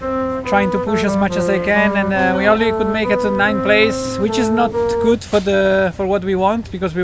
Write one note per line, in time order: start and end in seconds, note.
0.00 0.43 C4
0.43 0.86 B3
0.86 1.05 A3
1.05 1.27 G3
1.28 1.71 F3
1.73 2.13 G3
2.13 2.55 C3
2.57 3.00 A3
3.01 3.43 B3
3.43 4.26 C4
4.26 4.69 A3
4.72 5.14 A#3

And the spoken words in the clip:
trying to push as much as I can, and uh, we only could make it to ninth place, which is not good for the for what we want because we